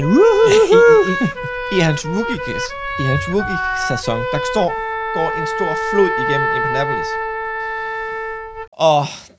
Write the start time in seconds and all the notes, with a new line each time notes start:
0.00 B4
0.70 C#5
1.35 B4
2.03 A#4
2.37 B4
2.68 C#5
3.36 F#4
4.03 B4
4.67 A4